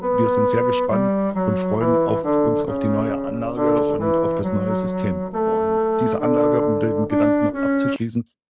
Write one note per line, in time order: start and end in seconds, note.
0.00 0.88 B3
0.89 1.34 G3
1.34 1.78 F#3
1.78 2.22 E3
2.22 2.65 D3
2.65 3.53 C#3
3.55 3.99 D3
3.99 4.42 E3
4.42 5.31 F#3
5.32 6.18 A3
6.18 7.06 D3
7.09 7.52 D4
7.52 7.96 C#4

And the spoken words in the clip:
wir sind sehr gespannt und freuen auf, uns auf die neue Anlage und auf das neue System. Und diese Anlage, um den Gedanken noch abzuschließen,